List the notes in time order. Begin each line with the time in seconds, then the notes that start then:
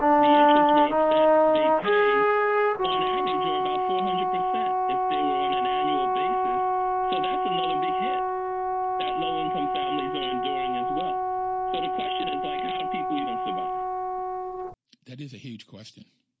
0.00 D4
0.90 D#4
1.83 G#4
2.77 F#4